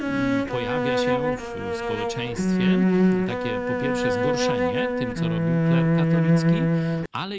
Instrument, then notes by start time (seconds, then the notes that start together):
cello
0.00 C#4
0.48 B3
1.38 A#3
2.37 F#3
3.28 B3
5.15 E3